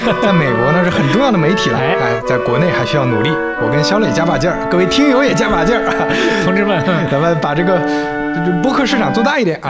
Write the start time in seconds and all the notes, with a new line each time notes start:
0.00 B3 F#4 B4 D5
0.44 F#3 A4
0.88 G#3 E4 B4
1.33 A3 A4 C#5
1.58 F#4
1.76 A#3 G4 C#5 E5
2.19 B3 F#4 B4 D5
2.46 A3
2.66 G#3 F4
2.88 E4
3.08 A#3 F#4 C#5
3.54 B3 D4 D5
3.97 G3 B4 E5
4.42 A3 C#4 A4
7.54 D3 D4 F#5
8.87 G3 B4 G5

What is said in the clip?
在美国那是很重要的媒体了。哎哎，在国内还需要努力。我跟肖磊加把劲儿，各位听友也加把劲儿啊！同志们， 咱们把这个这个播客市场做大一点啊！